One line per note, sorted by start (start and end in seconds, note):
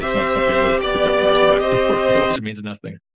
0.00 0.81 C4
0.00 2.36 G4
0.00 0.80 C5
0.00 0.79 E5
0.80 1.60 B3
0.80 1.59 D5
0.80 1.60 D5
1.60 2.36 C4
1.60 2.36 C5
1.60 2.36 D#5